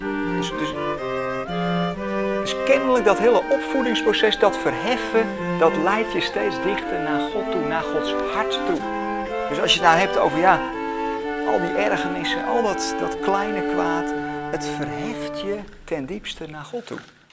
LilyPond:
<<
  \new Staff \with { instrumentName = "flute" } { \time 4/4 \tempo 4 = 123 ais'4 c''8 d''8 dis''4 f''4 | d''4 dis''4 f''4 g''4~ | g''2. a''4~ | a''4 g''4 f''4 e''4 |
d''4 e''8 f''8 g''4 f''8 e''8 | g''2 a''4 fis''4~ | fis''4 g''2 fis''4~ | fis''2. d''4 | }
  \new Staff \with { instrumentName = "violin" } { \time 4/4 g'4. b'8 c''4 d''4 | b'4 c''4 ais'2~ | ais'4 c''2.~ | c''4. ais'8 a'2~ |
a'8 g'4. c''2 | d''4 c''8 ais'8 a'2~ | a'4 b'4 a'2~ | a'1 | }
  \new Staff \with { instrumentName = "clarinet" } { \time 4/4 d'4 dis'8 f'8 g'4 gis'4 | g'2 f'4 dis'4~ | dis'4 e'2 f'4~ | f'4 e'4. d'8 c'4 |
d'4 c'8 d'8 e'4 a'4 | g'4 e'2 d'4~ | d'2 e'4 d'4~ | d'1 | }
  \new Staff \with { instrumentName = "cello" } { \time 4/4 g8 f8 dis8 d8 c4 f4 | g4 c'4 d'4 dis'4~ | dis'8 d'8 c'8 ais8 a8 g8 f8 g8 | a8 ais8 c'4 d'4 a4 |
b4 c'4 gis4 a4 | b4 c'4 cis'4 d'4 | cis'4 b4 cis'4 d'4~ | d'4 d2. | }
>>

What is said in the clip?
Dus, dus dus kennelijk dat hele opvoedingsproces, dat verheffen, dat leidt je steeds dichter naar God toe, naar Gods hart toe. Dus als je het nou hebt over, ja, al die ergernissen, al dat, dat kleine kwaad, het verheft je ten diepste naar God toe.